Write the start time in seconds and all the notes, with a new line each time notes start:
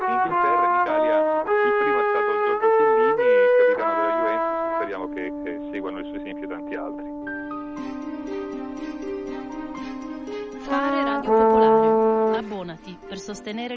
0.00 F#4
0.29 F4
0.88 D#4
1.46 G#4
2.61 A4
3.17 B4
3.78 E4
4.90 D4
10.66 C#4
11.26 A3